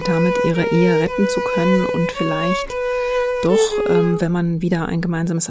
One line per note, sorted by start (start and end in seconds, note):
0.00 0.53 B4
0.54 1.07 A#4
1.07 2.13 B4
2.14 2.67 C#5
2.68 3.48 B4
3.48 3.70 A4
3.70 4.23 G#4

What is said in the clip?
damit ihre Ehe retten zu können und vielleicht doch, ähm, wenn man wieder ein gemeinsames